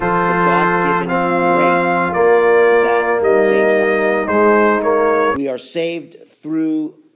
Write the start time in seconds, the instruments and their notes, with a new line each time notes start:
0.00 tuba F3, trombone F4, horn A4, trumpet C5
1.05 trombone C4, horn F4, trumpet F5
2.13 trombone A#3, tuba A#3, trumpet D5
3.21 tuba G3, horn D#4, trumpet D#5
4.27 tuba G#3, trombone G#3, trumpet C5
4.81 trombone A#3, trumpet C#5